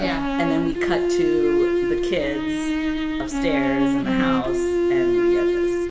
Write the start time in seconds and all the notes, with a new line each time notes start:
0.00 C#4
0.74 F4
2.19 D#4
3.30 C#4
4.05 C4
4.45 F4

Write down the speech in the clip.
Yeah. And then we cut to the kids upstairs in the Mm-hmm. house, and we get this.